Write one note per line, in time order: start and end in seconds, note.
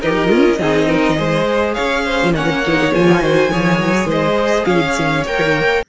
0.00 0.30 D#4
0.00 0.28 G4
0.00 0.58 A#4
0.00 1.73 D#5
0.28 0.58 C#4
0.28 0.57 F4
0.58 1.17 C4
0.58 1.16 D#4
0.58 0.87 G#4
0.87 1.17 A#4
1.16 1.77 G#3
1.16 2.33 G#4
1.16 1.74 C5
1.73 2.33 C#4
1.73 2.03 C#5
1.73 2.32 F5
2.05 2.34 C5
2.33 2.91 A#3
2.33 2.63 C#4
2.33 3.22 C#5
2.33 2.93 F#5
2.65 2.94 D#4
2.93 3.20 F3
2.93 3.19 F4
2.93 4.10 G#5
3.19 3.49 D#3
3.19 3.48 F#4
3.19 3.51 C5
3.51 3.78 F3
3.51 5.26 G#4
3.51 4.08 C#5
3.78 4.05 F#3
4.05 4.63 G#3
4.05 4.66 C5
4.05 4.65 D#5
4.65 5.26 C#4
4.65 5.83 C#5
4.65 5.23 F5
5.26 5.83 A#3
5.26 5.83 A#4
5.26 5.83 G5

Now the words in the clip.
their needs are within, you know, the day to day life. I mean, obviously, speed seems pretty